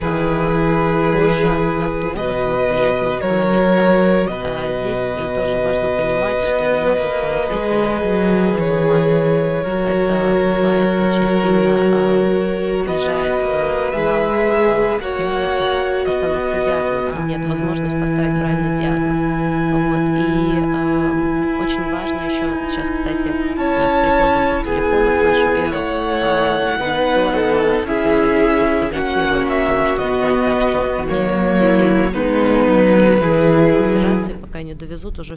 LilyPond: <<
  \new Staff \with { instrumentName = "violin" } { \time 4/4 \tempo 4 = 56 b'2 dis''4 cis''4 | dis''1 | cis''1 | dis''4 e''4 fis''4 dis''4 |
gis''1~ | gis''2 a''4 gis''4 | fis''2 e''4 fis''8 e''8 | dis''4 cis''4 b'2 | }
  \new Staff \with { instrumentName = "violin" } { \time 4/4 gis'2 b'4 ais'4 | b'1~ | b'4 ais'2. | b'2 cis''4 b'4~ |
b'1~ | b'2 cis''4 gis'4 | cis''4 b'8 a'8 gis'4 fis'4~ | fis'4. e'8 dis'4 gis'4 | }
  \new Staff \with { instrumentName = "viola" } { \time 4/4 e'2 fis'2~ | fis'2. gis'4~ | gis'4 fis'2.~ | fis'4 gis'4 fis'2 |
e'1~ | e'1~ | e'4 dis'4 e'4 cis'4 | b4 ais4 b4 e'4 | }
  \new Staff \with { instrumentName = "cello" } { \time 4/4 e2 b,4 fis4 | b,2 b8 ais8 gis8 fis8 | e4 fis2. | b8 ais8 gis4 ais4 b4 |
e1 | e'4 dis'4 cis'4 b4 | a4 b4 cis'4 ais4 | b4 fis4 gis8 fis8 e8 fis8 | }
>>